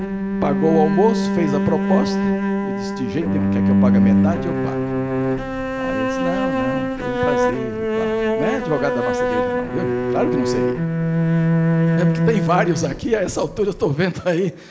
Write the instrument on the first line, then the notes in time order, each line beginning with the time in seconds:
cello
0.00 G3
3.24 G2
4.35 C3
5.38 C4
7.00 B3
7.53 A3
8.59 B3
9.67 B2
10.76 E3